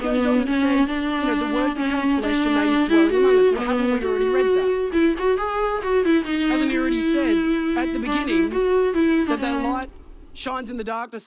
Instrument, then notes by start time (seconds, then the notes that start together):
viola
0.00 B3
0.46 C#4
0.87 D4
1.75 C#4
2.23 D4
2.89 E4
3.09 F#4
3.56 B3
4.01 F#4
4.92 E4
5.18 F#4
5.37 G#4
5.82 F#4
6.05 E4
6.24 D#4
6.70 E4
8.05 D4
8.28 E4
8.51 F#4
8.93 E4
9.27 D4
9.37 C#4